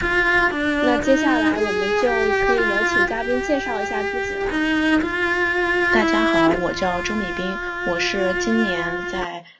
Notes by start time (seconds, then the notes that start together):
0.01 F4
0.51 D4
1.03 D#4
1.55 G#4
2.06 G4
2.57 F4
3.07 G4
4.50 D#4
5.01 F4
6.00 E4
6.54 F4